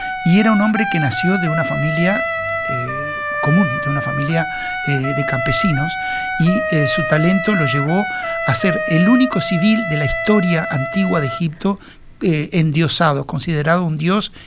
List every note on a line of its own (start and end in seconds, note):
0.00 0.71 F#5
0.74 1.10 G5
1.11 1.45 F#5
1.45 2.86 E5
2.86 4.29 D5
4.30 5.01 F#5
5.02 5.73 E5
5.73 6.44 F#5
6.45 7.15 D#5
7.15 7.86 E5
7.87 8.22 F#5
8.22 8.58 E5
8.59 9.30 D#5
9.30 11.44 E5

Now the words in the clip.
y era un hombre que nació de una familia eh, común, de una familia eh, de campesinos, y eh, su talento lo llevó a ser el único civil de la historia antigua de Egipto eh, endiosado, considerado un dios